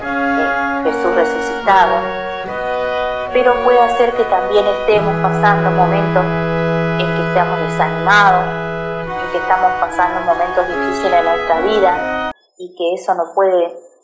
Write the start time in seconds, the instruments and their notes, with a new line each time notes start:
0.00 trombone C#4, double bass C#4, oboe G#4, clarinet F5
0.81 double bass A#3, oboe A#4, clarinet F#5
1.64 double bass F#3, trombone F#4, clarinet C#5
2.47 double bass B3, oboe B4, clarinet D#5
3.28 double bass A#3, clarinet C#5, oboe C#5
4.10 double bass B3, oboe B4, clarinet D#5
4.94 double bass E3, trombone G#4, clarinet E5
9.07 double bass D#4, trombone F#4, clarinet F#5
9.87 double bass E4, trombone E4, clarinet G#5
10.26 double bass D#4, trombone F#4
10.68 double bass C#4, trombone G#4, oboe E5
11.13 double bass B3
11.52 double bass A#3, trombone C#4, clarinet F#5
11.93 double bass C4, trombone D#4, oboe D#5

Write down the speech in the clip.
eh, Jesús resucitado, pero puede ser que también estemos pasando momentos en que estamos desanimados, en que estamos pasando momentos difíciles en nuestra vida y que eso no puede